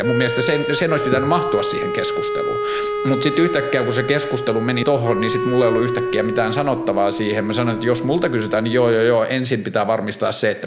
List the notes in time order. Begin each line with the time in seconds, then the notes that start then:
0.00 A#4
0.85 G#4
5.03 F#4
6.66 E4